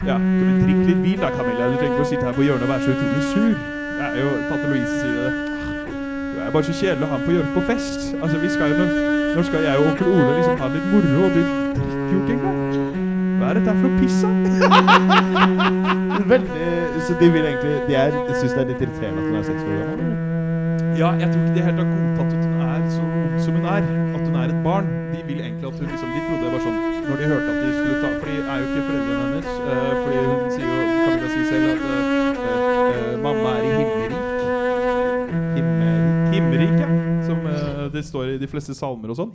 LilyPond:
\new Staff \with { instrumentName = "cello" } { \time 4/4 \tempo 4 = 51 fis4 b4 cis'4 d'4~ | d'4 cis'2 d'4 | cis'8 b8 cis'4 cis4 fis4~ | fis2 b2 |
dis4 e2.~ | e2 e'4 d'4 | cis'4 b4 e'8 dis'8 cis'8 b8 | a4 b4 e2 | }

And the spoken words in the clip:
Ja. Men drikk litt vin da, Camilla. Du trenger ikke å sitte her på hjørnet og være så utrolig sur. Jo, Tante Louise sier det. Ah, Du er bare så kjedelig å ha med på hjørnet på fest. Altså, vi skal jo nå, nå skal jeg og onkel Ole liksom ha litt moro, og du drikker jo ikke engang. Hva er dette for noe piss? Veldig Så de vil egentlig De er, syns det er litt irriterende at hun er seks år gammel? Eller? Ja, jeg tror ikke de helt har godtatt at hun er så ung som hun er. At hun er et barn. De vil egentlig at hun liksom De trodde bare sånn Når de hørte at de skulle ta For de er jo ikke foreldrene hennes. Uh, fordi hun sier jo Camilla sier selv at uh, eh, mamma er i himmerik, som de sier. Himmerik. Himmerik, ja. Som uh, det står i de fleste salmer og sånn.